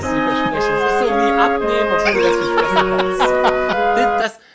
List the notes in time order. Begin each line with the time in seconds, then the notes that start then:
0.00 C4 D#4 D#5 G#5
0.52 G#3 G#4 C5
0.78 F#5
1.06 C#4 C#5 F5
1.59 G#3 C5 D#5
2.11 A#3 F4 A#4 C#5
2.67 F#3 F#4
3.17 B3 B4 D#5
3.71 G#3 G#4 F5